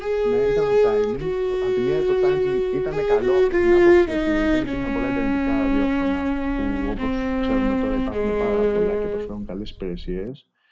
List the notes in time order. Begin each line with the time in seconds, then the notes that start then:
0.00 G#4
1.20 F#4
2.92 G#4
3.20 F#4
3.51 F4
4.07 D#4
4.65 C#4
6.97 C4
8.11 G#3